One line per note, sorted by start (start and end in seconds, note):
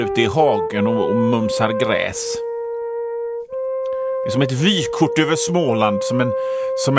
0.00 0.35 G4
0.37 0.71 A4
0.71 1.38 B4
1.38 2.07 C5
2.12 3.49 A#4
3.49 4.53 C5
4.55 5.58 A#4
5.58 6.96 C5